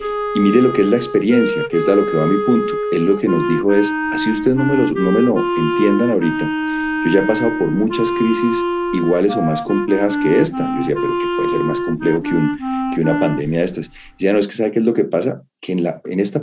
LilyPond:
\new Staff \with { instrumentName = "clarinet" } { \time 4/4 \tempo 4 = 143 gis'2. ais'4 | gis'2.~ gis'8. f'16~ | f'8. dis'2 d'4 g'16~ | g'8. f'2 dis'4~ dis'16~ |
dis'2~ dis'8. f'4~ f'16~ | f'2 ais4 f'8 dis'8 | d'4 c'4 f'2~ | f'8 dis'8 d'4 c'4 d'4 | }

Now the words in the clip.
Y mire lo que es la experiencia, que es a lo que va a mi punto. Él lo que nos dijo es, así ustedes no me, lo, no me lo entiendan ahorita, yo ya he pasado por muchas crisis iguales o más complejas que esta. Yo decía, pero ¿qué puede ser más complejo que, un, que una pandemia de estas? Ya no es que sabe qué es lo que pasa, que en, la, en esta